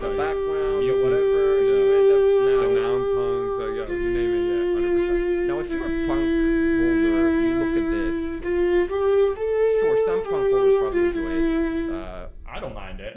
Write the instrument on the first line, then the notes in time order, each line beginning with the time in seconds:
viola
0.00 G4
3.87 F4
5.68 E4
8.43 F4
8.89 G4
9.36 A4
10.24 G4
10.92 F4
11.13 E4